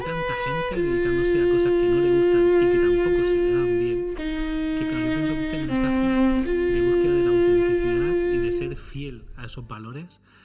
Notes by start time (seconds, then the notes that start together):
0.00 B4
0.74 F4
4.18 D#4
5.68 C4
6.45 F4